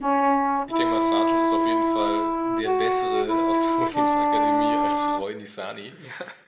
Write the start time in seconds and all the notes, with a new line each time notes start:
0.01 C#4
0.68 E4
2.62 F#4
3.25 E4
3.90 D4